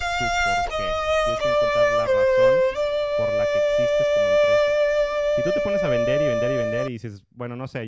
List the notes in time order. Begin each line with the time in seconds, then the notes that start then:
0.00 F5
0.70 D#5
1.39 D5
2.05 C5
2.75 D5